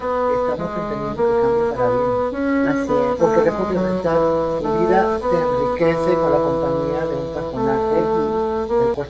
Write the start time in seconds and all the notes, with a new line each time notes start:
0.00 B3
0.57 G#3
1.16 A#3
1.75 B3
2.31 C#4
2.86 B3
3.18 A3
3.46 G#3
3.74 F#3
4.04 E3
4.62 A3
5.20 B3
5.79 E3
7.55 A3
8.67 A#3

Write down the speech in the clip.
estamos entendiendo que cambia para bien. Así es. Porque lejos de restar, tu vida se enriquece con la compañía de un personaje, el cual